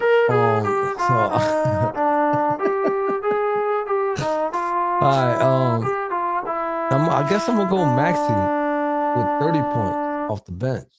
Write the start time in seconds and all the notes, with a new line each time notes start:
0.00 A#4
0.30 G#4
0.64 G4
0.98 F4
1.29 D#4
1.94 D4
2.58 G4
3.22 G#4
3.86 G4
4.20 D#4
4.52 F4
5.16 E4
5.82 G4
6.10 F4
6.46 E4
7.75 D4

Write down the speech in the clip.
Um, so all right. Um, I'm, I guess I'm gonna go Maxey with 30 points off the bench.